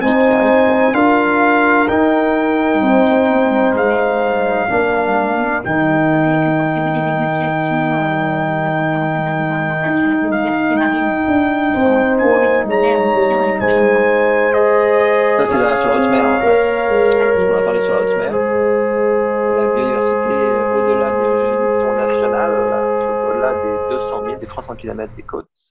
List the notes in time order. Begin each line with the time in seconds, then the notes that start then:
0.00 C4 D#4 C5 G#5
0.93 D4 F4 A#4 F5
1.88 D#4 G5
2.81 C4 C5
3.74 G#3 F5
4.69 A#3 D4 A#4
5.63 D#3 D#4 G5
9.85 D#4
10.31 F5
10.76 G5
11.27 D4
11.73 C4 C5
12.17 A#3 G#5
12.66 G#3 C#5 A#5
13.13 G3
13.60 G#3 C5 G#5
14.53 G#4 D#5
15.47 C#4 C#5 F5
15.93 C4
16.40 A#3 A#4
16.88 G#3
17.35 F#3 D#5
18.27 G#3 G#4 C5